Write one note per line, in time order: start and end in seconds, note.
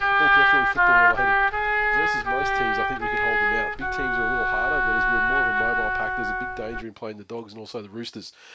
0.00 0.75 G4
0.75 1.13 F4
1.16 1.51 G4
1.51 2.24 G#4
2.24 3.00 G4
3.00 3.76 G#4
3.80 6.82 F#4